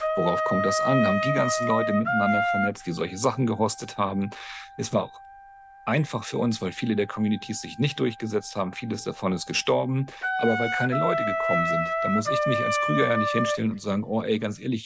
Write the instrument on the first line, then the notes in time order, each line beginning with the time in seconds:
trumpet
0.00 D#5
2.04 F5
2.72 G5
10.21 F#5
10.91 E5
12.25 D5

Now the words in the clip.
Worauf kommt das an? Wir haben die ganzen Leute miteinander vernetzt, die solche Sachen gehostet haben. Es war auch einfach für uns, weil viele der Communities sich nicht durchgesetzt haben. Vieles davon ist gestorben, aber weil keine Leute gekommen sind. Da muss ich mich als Krüger ja nicht hinstellen und sagen, oh ey, ganz ehrlich,